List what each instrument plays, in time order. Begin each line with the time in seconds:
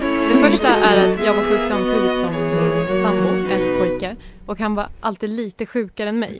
0.00 cello A3, viola C#4, violin E4 C#5
0.57 cello G#3, viola F#4, violin A4 D#5
0.85 cello F#3
1.15 cello G#3, viola B3, violin G#4 E5
1.46 cello A#3
1.70 cello B3, violin F#4 D#5
2.28 cello E3, violin G#4 C#5
2.57 viola A#3
2.72 viola G#3
2.86 cello F#3, viola A#3, violin F#4
3.43 cello B2, viola D#4, violin B4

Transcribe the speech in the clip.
Det första är att jag var sjuk samtidigt som min sambo, en pojke. Och han var alltid lite sjukare än mig.